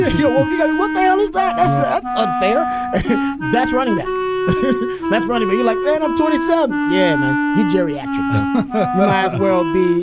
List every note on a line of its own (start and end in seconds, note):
0.00 1.33 D#4
1.33 2.00 A#3
2.02 3.02 B3
3.02 3.36 C#4
3.37 3.83 D#4
3.83 4.00 E4
4.02 4.98 F#4
4.98 5.30 E4
5.30 5.97 F#4
6.00 6.66 E4
6.66 7.99 D4
7.99 8.66 C#4
8.66 9.32 B3
9.35 10.00 E4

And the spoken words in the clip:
you're a woman, you gotta, what the hell is that? That's that's unfair. that's running back. that's running back. You're like, man, I'm 27. Yeah, man, you geriatric though. you might as well be.